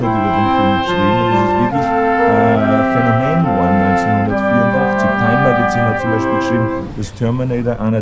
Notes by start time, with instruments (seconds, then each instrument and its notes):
0.00 clarinet E4, bassoon E4, oboe C5, flute G5
0.41 bassoon C4
0.84 bassoon F3, clarinet F4, flute A5
1.30 bassoon G3
1.70 bassoon A3, clarinet C4, oboe A4, flute F5
2.16 bassoon A#3
2.56 bassoon C4, oboe G4, flute E5
3.42 bassoon F3, oboe A4, flute F5
4.28 bassoon G3, oboe G4, flute D5
4.71 clarinet B3, flute C5
4.94 clarinet A3
5.16 clarinet B3, flute D5
5.98 bassoon C3, clarinet E4, flute C5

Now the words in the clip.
hat über den Film geschrieben und es ist wirklich ein Phänomen geworden 1984. Time Magazine hat zum Beispiel geschrieben, dass Terminator einer